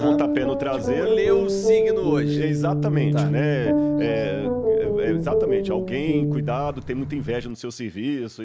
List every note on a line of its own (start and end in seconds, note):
0.00 0.40 D4
0.42 0.83 C#4
0.83 1.03 B3
1.03 1.24 A3
1.24 1.63 G3
1.63 2.02 A3
2.02 3.63 D3
3.65 4.05 D4
4.05 4.43 C#4
4.43 4.63 B3
4.63 4.83 A3
4.83 5.03 G#3
5.03 5.23 E3
5.29 5.46 A3
5.46 5.66 G3
5.66 6.05 F#3
6.05 6.46 D3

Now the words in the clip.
pontapé no traseiro. Tipo, leu o signo hoje. Exatamente, tá. né? É, é, é, exatamente. Alguém, cuidado, tem muita inveja no seu serviço.